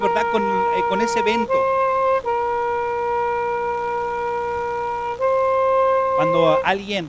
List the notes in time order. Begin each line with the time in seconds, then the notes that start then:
0.00 A#4
1.47 C5
2.23 A#4
5.18 C5